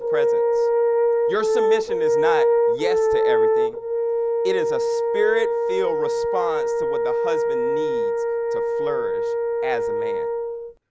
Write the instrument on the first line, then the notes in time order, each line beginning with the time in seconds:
horn
0.00 A#4
1.37 A4
1.87 A#4
2.78 A4
3.72 A#4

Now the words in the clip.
presence. Your submission is not yes to everything, it is a spirit filled response to what the husband needs to flourish as a man.